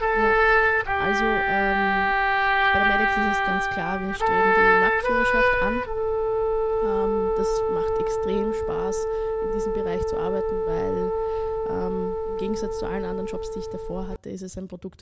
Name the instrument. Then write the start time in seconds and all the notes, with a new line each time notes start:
oboe
0.00 A4
0.85 G4
4.19 A4
5.03 B4
5.86 A4